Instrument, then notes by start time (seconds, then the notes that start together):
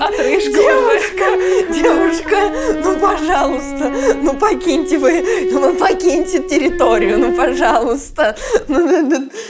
viola
0.00 G#4
1.11 F#4
1.66 E4
2.20 D#4
3.32 C#4
4.46 F#4
6.68 F4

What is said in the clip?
Отрыжка девушка, девушка, ну, пожалуйста, ну, покиньте вы, ну, покиньте территорию, ну, пожалуйста. Ну, ну, ну,